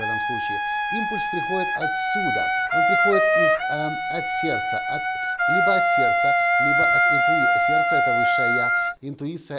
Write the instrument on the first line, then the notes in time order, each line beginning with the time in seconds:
trumpet
0.00 G#5
1.80 F#5
2.70 F5
3.12 D#5
3.59 F#5
5.38 F5